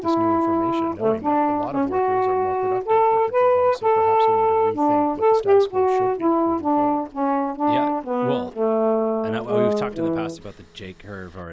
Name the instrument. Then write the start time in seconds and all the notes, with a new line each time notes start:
saxophone
0.00 E4
0.96 A3
1.21 D4
1.69 C#4
1.88 F#4
2.85 A4
3.30 B4
3.81 A4
4.73 D4
5.18 A4
5.43 G4
5.70 F#4
6.17 E4
6.61 D4
7.12 C#4
7.56 D4
8.03 B3
8.53 A3
9.45 G#3
9.92 E3